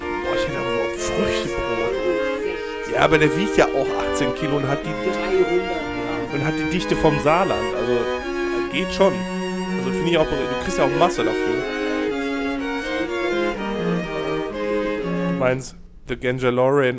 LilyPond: <<
  \new Staff \with { instrumentName = "violin" } { \time 4/4 \tempo 4 = 124 ais'8 c''8 cis''4 dis''4 cis''4 | c''4 ais'2. | d''4 dis''4 f''2~ | f''4 g''4 gis''4 ais''4 |
gis''2 ais''2~ | ais''4 gis''2 fis''4~ | fis''4 f''4 fis''4 f''4 | dis''2 c''4 cis''4 | }
  \new Staff \with { instrumentName = "violin" } { \time 4/4 f'4 ais'4 c''4 ais'4 | gis'2 g'2~ | g'2 c''4 ais'4~ | ais'2 b'4 cis''4 |
dis''4 cis''2. | ais'4 dis''4 cis''8 b'8 ais'4 | gis'2 ais'8 c''8 cis''8 c''8 | ais'8 gis'8 ais'4 gis'2 | }
  \new Staff \with { instrumentName = "viola" } { \time 4/4 d'8 dis'8 f'2. | dis'1 | d'4 dis'2. | d'4 dis'2 fis'4~ |
fis'4 f'4 fis'2~ | fis'2 f'4 fis'4 | dis'4 cis'4. dis'8 f'4 | ais4 g'4 dis'4 cis'4 | }
  \new Staff \with { instrumentName = "cello" } { \time 4/4 ais2 a4 ais4 | c'8 cis'8 dis'2. | b4 c'8 ais8 gis4 ais4 | ais,4 dis4 gis4 ais4 |
b4 cis'4 fis2~ | fis4 b4 cis'4 dis'4 | c'4 cis'4 ais4. gis8 | g8 f8 dis4 gis4 f4 | }
>>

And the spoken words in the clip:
ist. Boah, ich hätte aber Früchtebrot. 6,60 Euro. Ja, aber der wiegt ja auch 18 Kilo und hat die 300 Gramm. und hat die Dichte vom Saarland. Also äh, geht schon. Also finde ich auch, du kriegst ja auch Der Masse dafür. als äh, Snoop Doggy Imperial of Jupiter. Du meinst The Ganjalorian